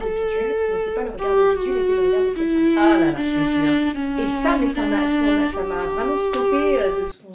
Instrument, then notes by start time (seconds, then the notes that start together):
viola
0.00 A4
1.18 G4
1.55 F#4
2.35 E4
3.17 D4
3.94 C#4
4.75 D4
5.53 G4